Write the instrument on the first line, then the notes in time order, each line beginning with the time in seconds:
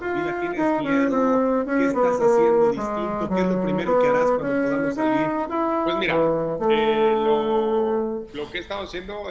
bassoon
0.00 F4
0.56 D#4
0.83 C#4
1.10 C4
1.65 C#4
1.93 B3
2.18 A#3
2.76 G#3
3.29 F#3
3.84 B3
4.40 C#4
4.95 D#4
5.49 E4
6.07 E3
6.58 A3